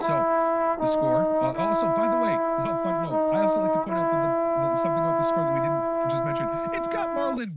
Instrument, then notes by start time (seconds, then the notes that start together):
trombone
0.00 E4
0.78 D#4
1.53 E4
3.09 D#4
3.87 E4